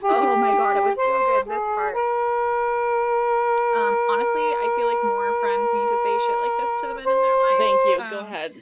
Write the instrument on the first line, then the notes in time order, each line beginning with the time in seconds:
saxophone
0.01 G4
0.95 C5
1.45 G#4
1.92 A#4
7.03 C5